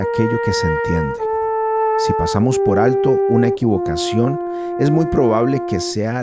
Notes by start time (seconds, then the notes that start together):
0.00 A#4
1.18 A4
2.39 G4
3.61 F4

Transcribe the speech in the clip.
aquello que se entiende. Si pasamos por alto una equivocación, es muy probable que sea